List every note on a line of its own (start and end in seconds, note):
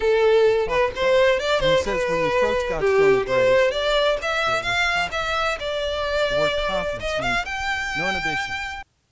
0.00 0.68 A4
0.68 0.91 B4
0.95 1.39 C5
1.39 1.59 D5
1.59 1.83 C5
1.85 2.78 B4
2.80 3.26 G4
3.26 3.71 C5
3.71 4.17 D5
4.22 4.62 E5
4.62 5.08 F5
5.11 5.58 E5
5.59 6.99 D5
7.00 7.22 D#5
7.22 7.45 F5
7.45 8.83 G5